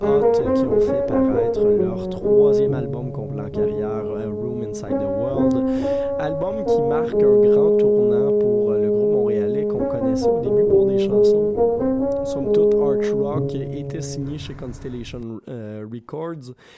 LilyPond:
\new Staff \with { instrumentName = "tuba" } { \time 4/4 \tempo 4 = 135 gis8 ais8 c'8 gis8 cis'8 c'8 ais8 gis8 | fis4 gis4 cis2 | gis2. cis'4 | c'4 cis'2 ais4 |
gis1~ | gis2 cis'8 c'8 ais8 gis8 | g4 gis4 ais8 c'8 cis'4 | gis2 cis2 | }